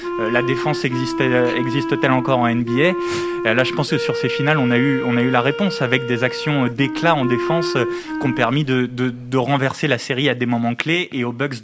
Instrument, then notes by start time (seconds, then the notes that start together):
clarinet
0.00 F4
0.88 E4
2.63 F4
3.88 A#4
6.76 D#4
7.18 F4
8.02 D#4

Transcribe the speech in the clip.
euh, la défense existe-t-elle encore en NBA Là, je pense que sur ces finales, on a eu, on a eu la réponse avec des actions d'éclat en défense qui ont permis de, de renverser la série à des moments clés et aux Bucks